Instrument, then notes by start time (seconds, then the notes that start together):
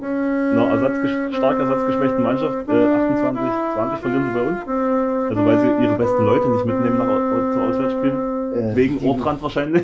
bassoon
0.00 C#4
1.31 C4
2.66 D4
3.33 E4
4.01 F4
4.66 C4
5.33 D4
6.01 B3
6.65 C4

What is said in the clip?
einer ersatzgesch stark ersatzgeschwächten Mannschaft, äh, 28, 20 verlieren sie bei uns. Also weil sie ihre besten Leute nicht mitnehmen nach, zum Auswärtsspielen. äh, Wegen die, Ortrand wahrscheinlich.